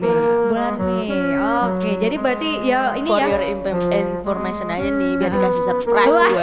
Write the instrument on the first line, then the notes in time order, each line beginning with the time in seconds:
bassoon
0.01 A#3
0.54 G#3
0.77 F#3
1.08 C#4
1.60 F#3
2.14 G#3
3.18 C#3
3.70 F3
4.23 G#3
4.76 C#4
5.30 B3
5.85 A#3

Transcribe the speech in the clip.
Mei. Bulan Mei. Oke, jadi berarti ya ini For ya. your imp- information aja nih biar dikasih surprise Wah gue.